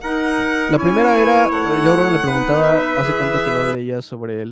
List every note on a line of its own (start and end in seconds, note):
0.00 0.75 D#4
0.00 0.73 D#4
0.00 0.77 A#4
0.00 0.75 F#5
0.73 1.12 C#4
0.73 2.23 E4
0.73 2.26 C#5
0.73 1.51 G#5
1.12 1.50 B3
1.50 2.25 A3
1.50 2.62 F#5
2.26 3.01 B3
2.26 3.00 D#4
2.26 3.75 B4
2.62 3.75 E5
3.00 3.75 E3
3.00 3.75 G#4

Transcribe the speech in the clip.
la primera era, eh, Joe Rogan le preguntaba hace cuánto que no leía sobre él,